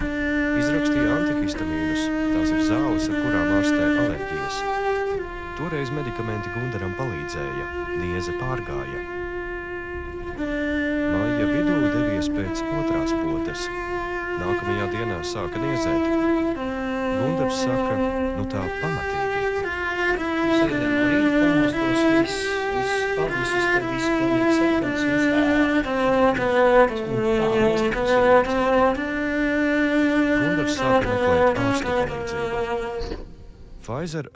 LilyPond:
\new Staff \with { instrumentName = "cello" } { \time 4/4 \tempo 4 = 58 d'4. dis'4. d'4 | g'4 f'2.~ | f'2 d'2 | e'4 f'2 e'4 |
c'2 g'4 f'8 e'8 | d'4 e'8 g'4 f'8 e'4 | d'4 c'8 b8 a4 b8 c'8 | d'4.~ d'16 c'16 b8 cis'16 b16 ais4 | }